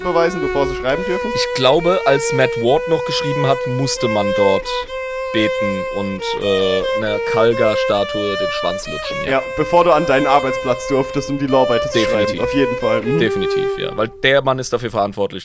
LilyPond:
\new Staff \with { instrumentName = "violin" } { \time 4/4 \tempo 4 = 136 fis'2 b'2 | ais'2 b'2~ | b'4 c''4. b'8 c''4~ | c''2 ais'8 dis''8 d''8 c''8 |
ais'4 c''4 d''2 | dis''8 cis''8 c''2.~ | c''2 d''4 c''4 | b'4 c''8 gis'8 g'2 | }